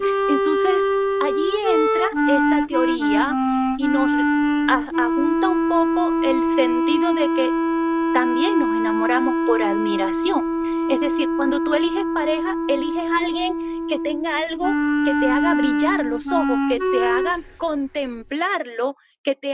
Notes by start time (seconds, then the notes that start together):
0.00 G4
1.62 A4
2.12 D4
2.70 E4
2.97 D4
3.26 C4
3.78 D4
4.89 E4
14.60 D4
16.23 C#4
16.76 F#4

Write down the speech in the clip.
Entonces, allí entra esta teoría y nos ajunta un poco el sentido de que también nos enamoramos por admiración. Es decir, cuando tú eliges pareja, eliges a alguien que tenga algo que te haga brillar los ojos, que te haga contemplarlo, que te